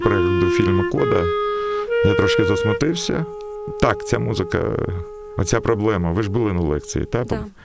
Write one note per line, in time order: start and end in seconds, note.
0.00 0.94 F4
0.95 1.87 G#4
1.87 2.80 A#4
2.80 7.48 G#4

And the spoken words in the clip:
перегляду фільму Кода я трошки засмутився. Так, ця музика, оця проблема, ви ж були на лекції, так? Да.